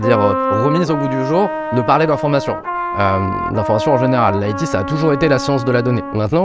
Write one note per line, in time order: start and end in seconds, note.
0.01 0.87 C4
0.87 2.63 D#4
2.64 3.53 F4
3.53 4.42 D#4
4.42 6.19 C#4